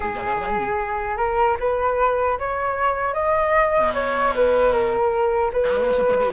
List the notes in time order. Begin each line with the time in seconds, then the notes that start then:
0.00 G#4
1.17 A#4
1.59 B4
2.39 C#5
3.13 D#5
3.94 C#5
4.35 B4
4.72 A#4
5.53 B4